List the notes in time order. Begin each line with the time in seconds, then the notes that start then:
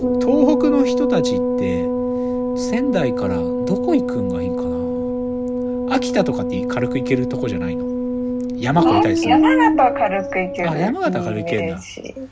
0.00 B3
8.77 E4
9.24 D#4
9.73 C#4